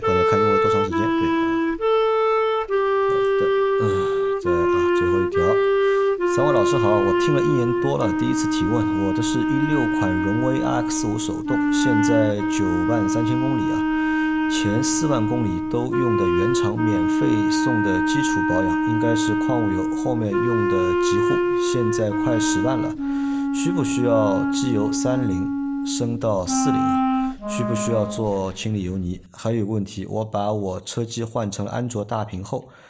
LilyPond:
\new Staff \with { instrumentName = "clarinet" } { \time 4/4 \tempo 4 = 68 a'4 e'4 a'4 g'4~ | g'4 f'4 g'4 f'4~ | f'4 dis'2.~ | dis'4 d'4 dis'2~ |
dis'2 f'4 dis'4~ | dis'2. f'4~ | f'4 dis'4 cis'2~ | cis'2 c'4 gis4 | }